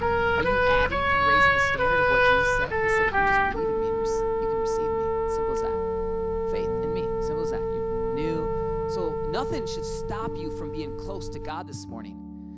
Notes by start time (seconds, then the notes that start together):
0.00 A#4
0.44 B4
0.90 C#5
1.78 B4
2.70 A4
3.12 G4
3.54 A4